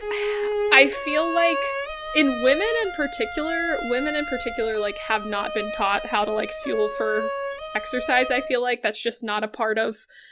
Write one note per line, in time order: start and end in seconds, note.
0.00 0.92 G#4
0.92 1.85 C#5
1.85 2.81 D#5
2.83 4.74 F5
4.74 6.64 D#5
6.64 7.58 C#5
7.58 8.53 D#5